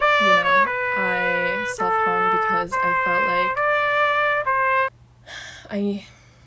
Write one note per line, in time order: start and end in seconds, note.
0.00 0.43 D5
0.43 0.65 C#5
0.66 1.77 B4
1.78 2.67 A4
2.71 3.55 C5
3.55 4.44 D5
4.45 4.88 C5